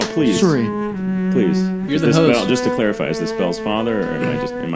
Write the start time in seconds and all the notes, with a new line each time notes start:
0.00 A3
0.48 G#3
0.93 F#3
1.88 C#4
2.35 B3
2.82 A3
3.76 B3